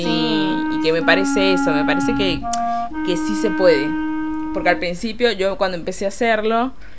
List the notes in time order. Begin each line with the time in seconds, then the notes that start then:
0.00 D#4
0.96 C#4
2.39 A#3
2.90 D#4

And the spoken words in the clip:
Y, y que me parece eso, me parece que, que sí se puede. Porque al principio yo cuando empecé a hacerlo,